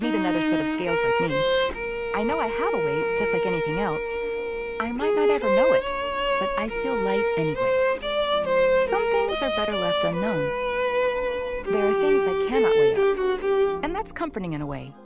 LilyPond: \new Staff \with { instrumentName = "violin" } { \time 4/4 \tempo 4 = 139 dis'2 ais'4 c''4 | ais'1~ | ais'2.~ ais'8 gis'8~ | gis'8 c''4 cis''2 ais'8~ |
ais'4. c''4 d''4 c''8~ | c''8 ais'4 dis''4 d''4 b'8~ | b'2. g'4~ | g'4 a'4 g'8 fis'8 g'4 | }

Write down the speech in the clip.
need another set of scales like me. I know I have a weight, just like anything else. I might not ever know it, but I feel light anyway. Some things are better left unknown. There are things I cannot weigh up. And that's comforting in a way,